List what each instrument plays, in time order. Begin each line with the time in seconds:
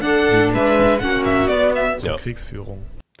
0.00 cello D4, viola D4, violin A4 F#5
0.52 cello G#3, violin B4 E5
0.99 cello A#3, viola C#4, violin F#4 F#5
1.24 violin E5
1.47 cello B3, viola B3, violin D5
1.75 violin E5